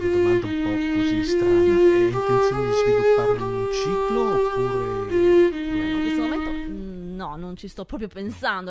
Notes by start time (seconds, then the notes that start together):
0.00 F4
0.43 D#4
1.27 F4
2.12 G4
2.52 G#4
3.39 G4
5.10 F4
5.51 D#4